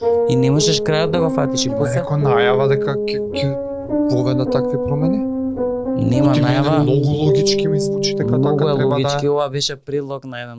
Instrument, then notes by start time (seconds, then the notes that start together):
tuba
0.01 A#3
0.56 G#3
1.12 C4
1.67 C#4
2.19 G#3
3.33 C#4
3.89 D4
4.45 B3
5.00 C4
5.57 B3
5.85 C4
6.13 D4
6.67 D3
7.23 G3